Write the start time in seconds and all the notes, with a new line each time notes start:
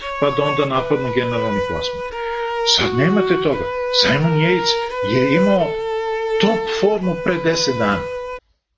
0.00 C#5
0.73 B4
2.11 A#4
2.79 F#4
3.52 B4
4.20 A#4
4.89 B4
5.58 A4
7.01 B4